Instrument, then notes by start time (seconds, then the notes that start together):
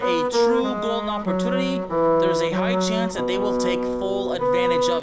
bassoon
0.00 B3
0.32 A#3
0.62 G#3
1.24 F#3
1.88 E3
2.50 F#3
3.13 B2
4.38 B3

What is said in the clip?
a true golden opportunity, there's a high chance that they will take full advantage of